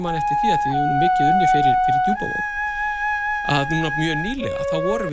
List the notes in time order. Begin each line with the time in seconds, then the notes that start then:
0.00 G#5
0.71 F#5
2.14 G#5
4.39 C#5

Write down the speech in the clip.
man eftir því að því við erum mikið unni fyrir, fyrir djúbavók að núna mjög nýlega þá vorum